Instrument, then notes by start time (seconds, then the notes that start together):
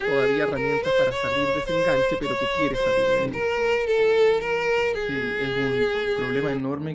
violin
0.00 G#4
0.55 A#4
0.83 C5
1.10 C#5
1.65 C5
2.22 C#5
2.73 C5
3.33 A#4
3.86 A4
4.40 A#4
4.94 G#4